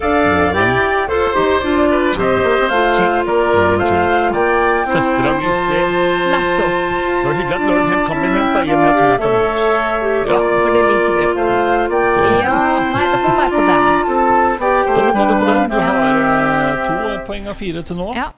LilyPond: <<
  \new Staff \with { instrumentName = "flute" } { \time 4/4 \tempo 4 = 111 f''4 g''4 c''4 d''4 | dis''4 f''4 d''4 f''4 | g''2 a''2~ | a''2.~ a''8 g''8 |
f''4 e''2 d''4~ | d''4 f''4 g''2 | a''4 ais''4 a''4 g''4~ | g''8 f''8 e''2. | }
  \new Staff \with { instrumentName = "oboe" } { \time 4/4 d''2 c''4. b'8 | c''2 ais'4 c''4 | d''4 c''2.~ | c''2 d''4 e''4 |
d''4 cis''2 d''4~ | d''4 c''4 d''4 c''4~ | c''4 d''4 a'4 d''8 c''8 | b'4 g'2. | }
  \new Staff \with { instrumentName = "clarinet" } { \time 4/4 a'4 g'4 a'8 g'8 f'4 | g'4 f'2.~ | f'4 e'4 f'2~ | f'2. e'4 |
f'8 g'8 a'4. g'8 f'4~ | f'2. e'4 | f'2. g'4 | d'4 c'2. | }
  \new Staff \with { instrumentName = "bassoon" } { \time 4/4 d'4 e'4 f'8 dis'8 d'4 | c'8 ais16 c'16 a4 ais4 a4 | ais4 c'4 f2~ | f4 f'4 d'4 cis'4 |
d'4 a2 ais4~ | ais4 a4 ais4 c'4 | f'8 e'8 d'4 c'4 b8 a8 | g4 c'2. | }
>>